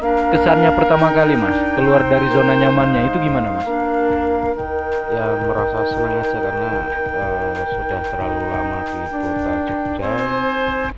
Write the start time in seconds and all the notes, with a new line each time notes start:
0.00 A#3 D4 A#4 F5
0.90 D#4 G5
1.38 D4
1.84 C4 C5
2.28 A#3
2.74 G#3 F5
3.64 A#3 D4 A#4
4.55 D#3 D#4 G5
8.19 D#4
9.11 D4
10.00 C4 C5 G#5